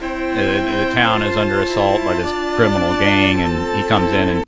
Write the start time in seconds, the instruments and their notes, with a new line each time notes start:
0.00 cello C4, viola E4, violin C5 G5
1.11 cello F4, viola F4, violin A5
1.68 cello E4
2.21 cello D4, violin D5
3.31 cello C4, violin A4
3.88 viola E4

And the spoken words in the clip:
uh, the town is under assault by this criminal gang and he comes in and